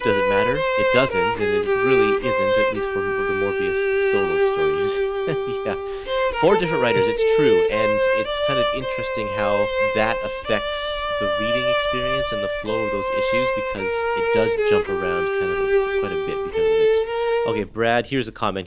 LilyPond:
\new Staff \with { instrumentName = "violin" } { \time 4/4 \tempo 4 = 109 b'4 c''4 ais'8 gis'8 g'4 | c''4 g'2.~ | g'2. c''8 ais'16 a'16 | ais'4 a'4 c''4 d''4 |
c''2. d''4~ | d''2. c''4~ | c''4 ais'4. gis'8 g'4~ | g'2 a'4 ais'4 | }